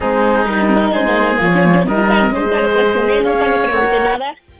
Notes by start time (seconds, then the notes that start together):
0.00 G#3 C4 D#4 G#4
0.45 G3 D#4 A#4
0.92 G#3 G#4 C5
1.39 F3 F4 C#5
1.83 G3 D#4 A#4 D#5
2.30 G#3 G#4 C5
3.23 C#4 C#5 F5
3.71 C4 A#4 F#5
3.84 A#3